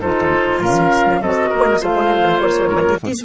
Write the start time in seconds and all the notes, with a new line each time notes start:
0.00 D#4 F4 A4 C5
0.61 C#4 A#4 F5
1.21 C4 F#4 A4 D#5
1.49 A#3 A#4
1.79 A3 F4 C5 F5
2.38 A#3 C#5
2.69 A#4